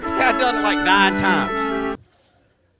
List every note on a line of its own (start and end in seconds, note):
0.00 0.50 C#4
0.00 0.49 E4
0.00 0.98 A4
0.00 0.47 E5
0.47 1.48 D4
0.47 0.95 D4
0.47 0.96 F#5
0.95 1.44 G3
0.95 1.47 B4
0.95 1.95 E5
1.47 1.95 A3
1.47 1.95 C#4
1.47 1.71 A4
1.71 1.95 G4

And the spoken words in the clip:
This guy done it like nine times.